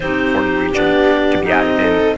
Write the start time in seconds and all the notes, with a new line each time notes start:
0.00 C4 D#4 G4 C5
0.73 B3 D4 D5
1.43 C4 D#4 D#5
1.80 A4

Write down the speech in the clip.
an important region to be added in